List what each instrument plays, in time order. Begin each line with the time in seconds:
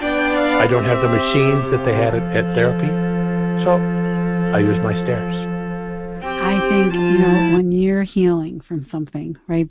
0.00 cello B3, viola D4, violin D5 G5
0.35 violin F5
0.67 cello C4, viola G4, violin C5 E5
1.41 cello C3
1.73 violin F5
2.07 cello F3, viola A4
6.21 cello C4, viola G4, violin G5
6.89 cello F3, viola F4, violin A5
7.27 viola E4